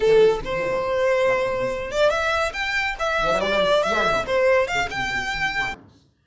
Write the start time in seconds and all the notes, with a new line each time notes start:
0.00 A4
0.44 C5
1.91 D5
2.09 E5
2.53 G5
2.99 E5
3.40 D5
3.83 E5
4.26 C5
4.67 F5
4.90 G5